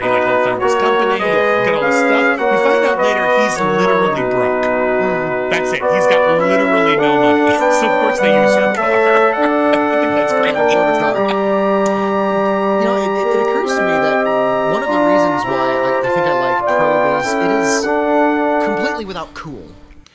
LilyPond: <<
  \new Staff \with { instrumentName = "trumpet" } { \time 4/4 \tempo 4 = 101 b'4 cis''4 dis''4 f''4 | fis''4 dis''4 cis''4 b'4~ | b'4.~ b'16 d''4 e''4 fis''16~ | fis''8. g''4 fis''4 e''4 fis''16~ |
fis''4.~ fis''16 g''4 ais''4~ ais''16~ | ais''2. g''4 | ais''2. a''4 | g''2 fis''2 | }
  \new Staff \with { instrumentName = "horn" } { \time 4/4 fis'2 b'2 | cis''4 b'4 ais'4 fis'4~ | fis'4.~ fis'16 b'4. a'8.~ | a'8. b'8 cis''8 d''4 cis''4 d''16~ |
d''1~ | d''2. dis''4~ | dis''4 d''4 c''2 | d''4 a'2. | }
  \new Staff \with { instrumentName = "trombone" } { \time 4/4 dis'4 fis'4 gis'2 | fis'2~ fis'8 e'16 dis'4~ dis'16~ | dis'4.~ dis'16 fis'4 e'4 d'16~ | d'4.~ d'16 b4 a'4~ a'16~ |
a'4.~ a'16 d'4 g'4~ g'16~ | g'1~ | g'4 f'4 g'4 f'4~ | f'4 e'4 d'2 | }
  \new Staff \with { instrumentName = "bassoon" } { \time 4/4 b4 ais4 gis4 cis'4 | ais4 b4 fis4 b,4~ | b,4.~ b,16 b4 cis'4 d'16~ | d'8. b4 g4 a4 d'16~ |
d'4~ d'16 c'8 ais8 a8 g4~ g16~ | g2~ g16 ais8. c'4~ | c'4 d'4 e'4 f'4 | b4 cis'4 d'2 | }
>>